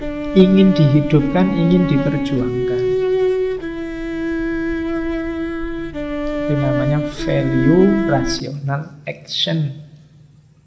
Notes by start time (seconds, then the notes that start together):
0.00 D4
1.18 C#4
2.38 F#4
3.61 E4
5.93 D4
7.18 E4